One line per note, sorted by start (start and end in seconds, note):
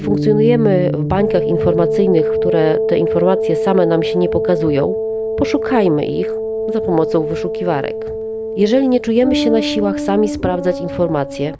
0.00 1.15 D3
1.17 9.22 A3
9.22 10.37 D4
10.42 11.55 C#4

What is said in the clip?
funkcjonujemy w bańkach informacyjnych, które te informacje same nam się nie pokazują, poszukajmy ich za pomocą wyszukiwarek. Jeżeli nie czujemy się na siłach sami sprawdzać informacje,